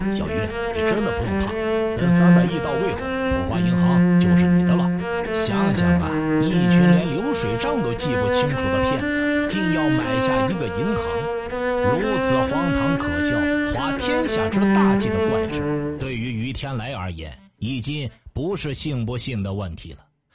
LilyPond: \new Staff \with { instrumentName = "cello" } { \time 4/4 \tempo 4 = 120 g8 a8 ais8 a8 ais8 g8 a4 | f4 ais4 c'4 f4~ | f2 ais8 a8 g8 f8 | dis4 f4 ais2 |
b4 c'4 d'4 dis'4 | c'4 ais2 b4 | c'4 cis'4 d'4. cis'8 | b8 a8 g4 a4 d4 | }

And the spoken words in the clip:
小鱼，你真的不用怕，等三百亿到位后，浦发银行就是你的了。”想想啊，一群连流水账都记不清楚的骗子，竟要买下一个银行。如此荒唐可笑、滑天下之大稽的怪事对于于天来而言，已经不是信不信的问题了。